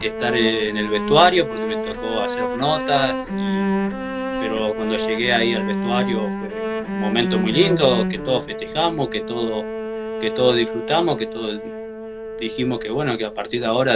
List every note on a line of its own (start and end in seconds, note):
0.00 0.65 A3
0.66 1.30 G#3
1.30 1.94 A3
1.94 2.59 B3
2.59 3.24 C4
3.28 3.90 G3
3.90 4.56 C4
4.58 5.20 A3
5.20 6.50 G3
6.50 6.82 A3
6.87 7.17 G3
7.17 7.49 F#3
7.51 7.82 E3
7.82 8.14 F#3
8.17 8.47 D3
8.47 13.69 A3